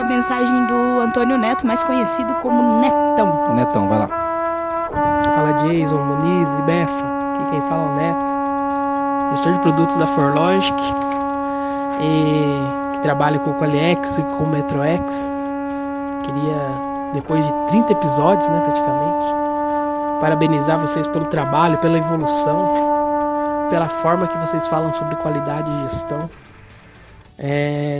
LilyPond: \new Staff \with { instrumentName = "trombone" } { \time 4/4 \tempo 4 = 73 fis'2 e'4 d'4~ | d'4 e'4 d'4 cis'4~ | cis'1~ | cis'1~ |
cis'1~ | cis'4 d'2.~ | d'2 e'4 d'4~ | d'4 e'2. | }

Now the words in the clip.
a mensagem do Antônio Neto, mais conhecido como Netão. O Netão, vai lá. Fala Jason, Muniz e Befa. Aqui quem fala é o Neto. Gestor de produtos da ForLogic. E trabalho com o Qualiex e com o MetroX. Queria, depois de 30 episódios, né, praticamente, parabenizar vocês pelo trabalho, pela evolução, pela forma que vocês falam sobre qualidade e gestão. É